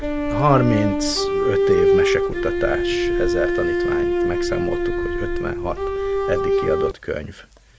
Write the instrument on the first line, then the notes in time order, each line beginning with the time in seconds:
viola
0.00 D4
1.15 G4
2.32 F4
5.76 G4